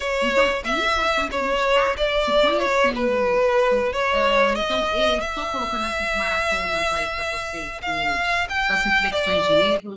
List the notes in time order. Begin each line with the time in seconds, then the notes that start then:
0.00 C#5
0.64 E5
1.31 C#5
1.97 D5
2.59 C#5
2.95 B4
3.92 C#5
4.55 D#5
5.20 E5
7.82 F5
8.49 G5
9.12 D5